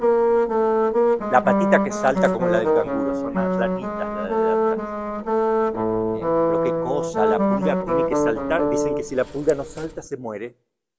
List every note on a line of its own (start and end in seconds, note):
0.00 0.48 A#3
0.48 0.92 A3
0.92 1.16 A#3
1.19 1.43 G#3
1.44 1.88 G3
1.88 2.12 G#3
2.14 2.38 F#3
2.38 2.62 F3
2.63 2.84 D#3
2.84 3.31 C#3
3.34 3.80 F#3
3.80 4.28 G#3
4.28 4.76 A3
4.76 5.23 G#3
5.24 5.72 A3
5.73 6.20 A2
6.20 7.13 E3
7.13 7.37 A3
7.37 7.60 G3
7.60 7.84 F#3
7.86 8.09 E3
8.09 8.33 D3
8.34 8.55 C#3
8.55 9.03 D3